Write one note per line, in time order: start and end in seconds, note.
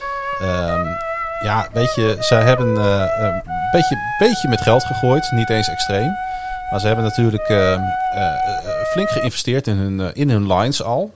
0.00 0.65 C#5
0.65 0.83 D#5
0.83 1.70 E5
1.72 1.93 D#5
1.93 2.15 C#5
2.17 2.57 D#5
2.57 2.98 B4
2.98 3.41 E5
3.47 3.90 F#5
3.90 4.31 G#5
4.31 7.33 F#5
7.34 7.75 D#5
7.75 8.62 F#5
8.64 9.27 D#5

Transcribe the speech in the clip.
Ehm, ja, weet je, zij hebben een beetje, beetje met geld gegooid. Niet eens extreem. Maar ze hebben natuurlijk eh, eh, eh, flink geïnvesteerd in hun, in hun lines al.